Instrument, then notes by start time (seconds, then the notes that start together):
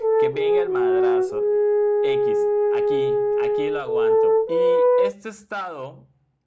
horn
0.00 A4
0.33 G#4
0.65 F#4
1.29 G#4
3.85 A4
4.47 B4